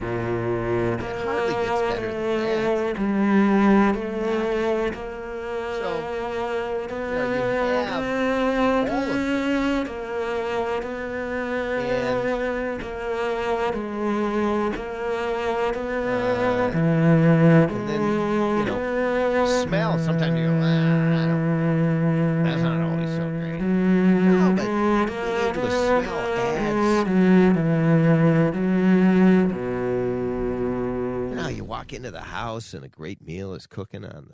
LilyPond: \new Staff \with { instrumentName = "cello" } { \time 4/4 \tempo 4 = 61 ais,4 ais4 a4 g4 | a4 ais2 b4 | c'4 cis'4 ais4 b4~ | b4 ais4 gis4 ais4 |
b4 e4 gis4 b4 | e1 | fis4 gis8 ais8 b8 ais8 gis8 fis8 | e4 fis4 b,2 | }